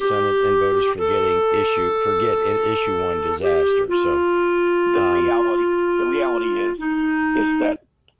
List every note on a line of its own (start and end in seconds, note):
0.00 0.96 G4
0.97 3.39 A4
3.41 3.87 G4
3.87 6.77 F4
6.77 7.74 D#4